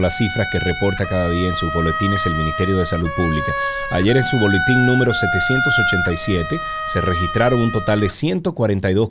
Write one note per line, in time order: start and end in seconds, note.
0.00 1.00 F#5
1.02 3.04 D#5
3.04 4.05 C#5
4.07 5.08 F#5
5.08 6.09 F5
6.09 8.12 D#5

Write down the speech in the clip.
las cifras que reporta cada día en sus boletines el Ministerio de Salud Pública. Ayer en su boletín número 787 se registraron un total de 142